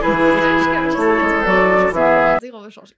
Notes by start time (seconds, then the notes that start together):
0.00 E3 E4 G#4 B4
0.93 A3 C#5
1.00 A4
1.21 G#3
1.44 F#3 F#4 D5
1.90 E3 G#4 E5
1.96 B3